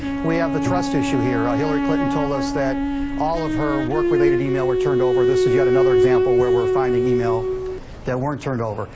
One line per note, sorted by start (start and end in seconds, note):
0.00 3.33 C#4
3.34 3.90 D#4
3.91 4.45 F4
4.45 7.78 F#4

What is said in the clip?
we have the trust issue here. Uh, Hillary Clinton told us that all of her work-related email were turned over. This is yet another example where we're finding email that weren't turned over.